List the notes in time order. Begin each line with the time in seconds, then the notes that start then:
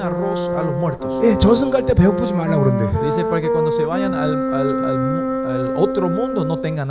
0.00 F3
0.98 C3
1.95 F3
2.43 G3
2.92 A3
3.41 A#3
3.89 C4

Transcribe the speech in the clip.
arroz a los muertos? 예, 저승 갈때 배고프지 말라 그런데. Dice para que cuando se vayan al, al- al mu- al otro mundo no tengan